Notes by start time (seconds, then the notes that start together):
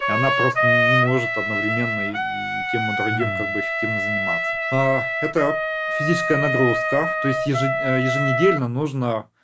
0.00 C#5
0.55 D#5
1.05 E5
2.13 F#5
3.19 E5
5.36 D#5
7.53 E5